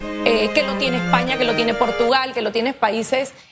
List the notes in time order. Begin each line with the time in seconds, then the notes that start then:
0.00 G#3 D#4 C5 D#5
0.39 G#4
0.61 G3
0.84 F3 F5
1.06 D5
1.26 D#3 A#4 D#5 G5
1.70 A#3 D5 F5
1.88 G#4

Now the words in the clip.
eh, que lo tiene España, que lo tiene Portugal, que lo tiene países